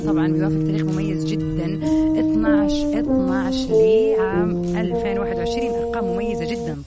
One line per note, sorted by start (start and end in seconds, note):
0.00 1.81 D#3
1.81 2.42 D#4
2.44 3.05 D4
3.07 3.68 C4
3.69 4.30 A3
4.32 4.90 F3
4.90 6.73 A#3